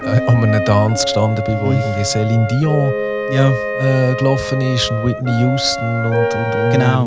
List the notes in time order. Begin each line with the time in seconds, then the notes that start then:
0.00 C4 G#4 D#5
0.88 C#4 C#5 F5
1.74 C#3
2.62 G#3 C5 D#5
5.23 C#4 C#5 F5
6.11 A#3 A#4 G5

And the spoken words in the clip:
äh, an einem Dance gestanden bin, wo Mhm. irgendwie Celine Dion Ja, äh, gelaufen ist und Whitney Houston und, und, und, Genau.